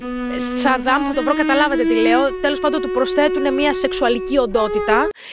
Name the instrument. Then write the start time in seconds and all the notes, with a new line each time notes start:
viola
0.01 B3
0.85 C#4
1.13 D#4
1.70 E4
2.26 F#4
4.54 G#4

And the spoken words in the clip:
Σαρδάμ, θα το βρω, καταλάβατε τι λέω. Τέλος πάντων, του προσθέτουν μια σεξουαλική οντότητα